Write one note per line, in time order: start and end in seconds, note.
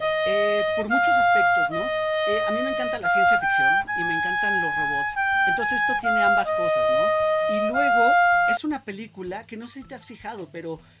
0.00 0.85 D#5
0.89 1.70 F5
1.70 2.98 D#5
3.02 3.40 F5
3.40 3.83 G5
3.86 5.15 G#5
5.15 5.58 G5
5.58 6.01 G#5
6.02 6.44 F5
6.44 7.72 D#5
7.72 8.57 F5